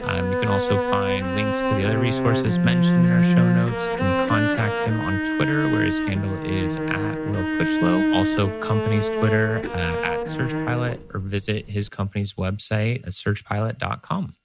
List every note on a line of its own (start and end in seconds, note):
0.00 1.20 B3
1.20 1.81 C4
1.83 2.45 C3
2.46 3.68 F3
3.68 3.98 A#3
3.98 4.28 C4
4.28 4.58 D4
4.58 4.88 A#3
4.88 6.11 D#4
6.14 7.34 D#3
7.34 8.41 D#4
8.41 9.63 A3
9.65 10.26 A#3
10.26 10.87 D#3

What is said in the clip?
Um, you can also find links to the other resources mentioned in our show notes. You can contact him on Twitter, where his handle is at Will Critchlow. Also, company's Twitter uh, at SearchPilot, or visit his company's website at searchpilot.com.